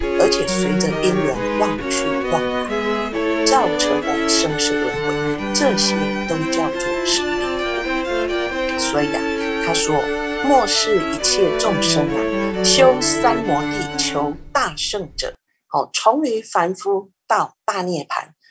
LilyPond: <<
  \new Staff \with { instrumentName = "violin" } { \time 4/4 \tempo 4 = 134 cis''2 dis''8 cis''8 b'4 | cis''4 dis''4 e''4 cis''4 | d''4 e''4 fis''2 | g''2. a''4~ |
a''4 g''4 f''8 g''4. | a''4 g''4 fis''2 | e''4 d''2 cis''4 | d''4 e''4 fis''2 | }
  \new Staff \with { instrumentName = "violin" } { \time 4/4 gis'4 ais'2 gis'4 | fis'2 gis'4 a'4~ | a'8 gis'8 a'2. | b'2 c''2 |
d''4. c''4 d''8 c''8 ais'8 | a'1~ | a'4 b'2 a'4~ | a'1 | }
  \new Staff \with { instrumentName = "viola" } { \time 4/4 f'4 fis'4 g'4 dis'4 | cis'4 b2 e'4 | d'4 e'4 d'2~ | d'2 e'4 f'4~ |
f'4. e'8 f'4 e'4~ | e'2 d'2~ | d'8 e'8 fis'4 e'2 | fis'4 e'4 d'4 cis'4 | }
  \new Staff \with { instrumentName = "cello" } { \time 4/4 cis'4 fis4 dis4 gis4 | ais4 b4 gis4 a4 | b4 cis'4 d'4 d4 | g2 c'4 f'8 e'8 |
d'8 c'8 ais8 c'8 a8 ais8 c'4 | cis'2 d'2~ | d'8 cis'8 b8 a8 g8 e8 a8 g8 | fis8 e16 d8. cis8 d2 | }
>>